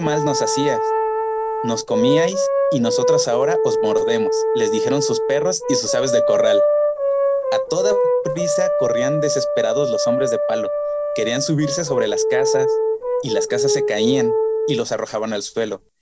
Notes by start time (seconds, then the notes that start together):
0.01 A4
1.88 B4
2.31 C#5
2.80 B4
3.29 A4
5.60 B4
5.85 C#5
6.05 D5
6.96 C#5
7.42 C5
7.67 B4
8.24 C5
8.37 D5
11.60 C#5
11.86 B4
12.07 A4
13.01 B4
13.27 A4
13.47 G#4
13.94 A4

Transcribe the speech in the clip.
mal nos hacías. Nos comíais y nosotras ahora os mordemos, les dijeron sus perros y sus aves de corral. A toda prisa corrían desesperados los hombres de palo. Querían subirse sobre las casas y las casas se caían y los arrojaban al suelo.